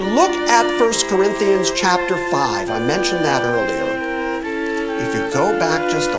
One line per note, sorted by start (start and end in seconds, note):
0.00 0.90 D4
0.00 0.88 F4
0.00 0.89 D5
0.00 1.76 A#5
0.88 1.77 E4
0.88 1.76 G4
0.88 2.66 C5
1.76 3.53 F4
1.76 2.65 F4
1.76 2.66 A5
2.65 3.53 B3
2.65 3.53 D5
2.65 4.42 G5
3.53 4.42 C4
3.53 5.30 E4
3.53 3.97 C5
3.98 4.42 A#4
4.42 5.29 C#4
4.42 5.76 A4
4.42 4.86 A5
4.86 5.31 G5
5.29 6.17 D4
5.29 6.17 F4
5.29 6.17 F5
5.76 6.17 B4